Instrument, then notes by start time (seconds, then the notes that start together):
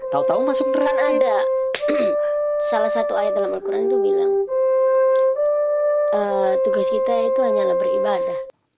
horn
0.00 C5
1.79 D5
3.61 G4
4.47 C5
5.35 D5
6.28 C5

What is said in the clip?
Tahu-tahu masuk Iya. kan neraka. ada salah satu ayat dalam Al-Quran itu bilang eh, tugas kita itu hanyalah beribadah.